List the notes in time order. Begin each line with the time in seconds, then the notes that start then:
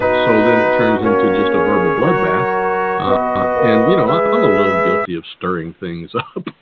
0.00 B3 D#4 F#4 B4
1.01 A#3 C#4 C#5
1.51 G#4
2.00 F#3 F#4 A#4
3.05 B3 B4 D#5
3.55 A#3
4.05 G#3 G#4 E5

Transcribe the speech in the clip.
So then it turns into just a verbal bloodbath. Uh, and, you know, I'm a little guilty of stirring things up